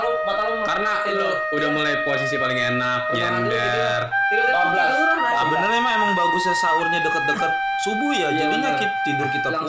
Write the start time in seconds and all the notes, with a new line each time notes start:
0.00 D#5
4.10 G5
5.17 A#5
6.80 G#5
7.38 G5